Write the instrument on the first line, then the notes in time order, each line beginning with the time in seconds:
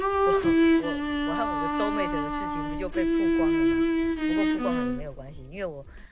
viola
0.00 G4
0.43 E4
0.82 D4
2.94 E4
4.16 D#4
4.58 B3